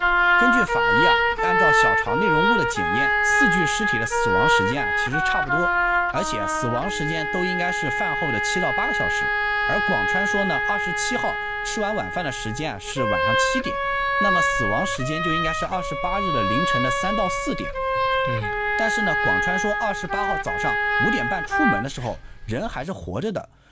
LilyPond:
\new Staff \with { instrumentName = "oboe" } { \time 4/4 \tempo 4 = 88 f'4 ais'4 a'4 ais'4 | gis'2 ais'4 gis'8 fis'8 | f'4 dis'4 gis'2~ | gis'1~ |
gis'2. c''4 | cis''2 dis''4 cis''4~ | cis''2 c''4 gis'4~ | gis'4. g'8 gis'4. g'8 | }